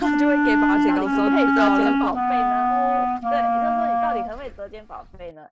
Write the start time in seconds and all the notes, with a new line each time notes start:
0.00 D4
1.03 C#4
2.12 B3
3.21 A#3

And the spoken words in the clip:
就会给保险公司可以折减保费呢？哦，对，就是说你到底可不可以折减保费呢？